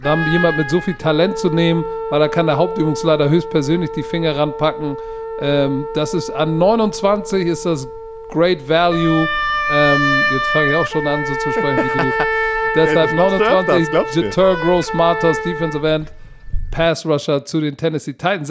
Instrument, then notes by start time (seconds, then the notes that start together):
oboe
0.03 G#4
0.99 A4
8.91 D5
10.91 A4
14.38 B4
14.86 A4